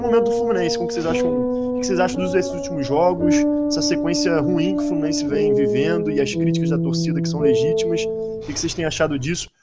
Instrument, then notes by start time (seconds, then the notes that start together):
tuba
0.00 A#3
1.08 B3
2.13 C#4
3.20 D4
5.29 G#3
6.32 E3
7.37 A3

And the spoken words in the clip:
momento do Fluminense. Como que vocês acham? O que vocês acham desses últimos jogos? Essa sequência ruim que o Fluminense vem vivendo e as críticas da torcida que são legítimas. O que vocês têm achado disso?